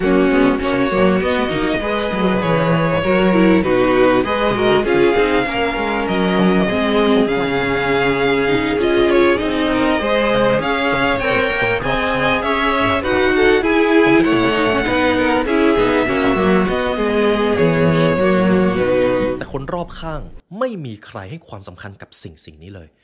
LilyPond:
<<
  \new Staff \with { instrumentName = "violin" } { \time 4/4 \tempo 4 = 99 fis'4 cis''4 dis''2 | cis''2 b'4 dis''4 | f''2 dis''2 | f''2~ f''8 dis''8 cis''8 dis''8~ |
dis''4. f''4 g''4 gis''8~ | gis''8 e''4 fis''4 gis''4 fis''8~ | fis''4. e''2 dis''8~ | dis''4 cis''2 b'4 | }
  \new Staff \with { instrumentName = "violin" } { \time 4/4 cis'4 fis'2 b'4~ | b'4 ais'4 fis'4 b'8 ais'8 | gis'4 ais'2 gis'4~ | gis'1 |
ais'8 c''4 cis''2 dis''8~ | dis''8 cis''4 b'8 a'8 gis'4 cis''8~ | cis''8 b'8 ais'8 gis'4 fis'4. | gis'2 fis'2 | }
  \new Staff \with { instrumentName = "viola" } { \time 4/4 ais8 b8 cis'8 ais8 b8 dis'8 gis'4~ | gis'4 fis'8 e'8 dis'4 gis'8 fis'8 | f'8 dis'8 cis'2 c'4 | cis'2 dis'8 f'4 dis'8~ |
dis'8 gis'2 ais'4 gis'8~ | gis'4. fis'4 e'4. | dis'16 cis'16 dis'4 e'8 dis'8 cis'8 ais8 b8~ | b2 ais4 dis'4 | }
  \new Staff \with { instrumentName = "cello" } { \time 4/4 fis8 gis8 ais8 fis8 b8 ais8 gis8 fis8 | e4 fis4 b,4 gis4 | cis'8 c'8 ais8 gis8 fis4 gis4 | cis2~ cis8 cis'4 c'8~ |
c'8 gis4 cis'4 c'8 ais8 c'8~ | c'8 cis'4 dis'4 e'4 a8~ | a8 b4 cis'8 b8 ais8 fis8 b8 | gis4 e4 fis4 b,4 | }
>>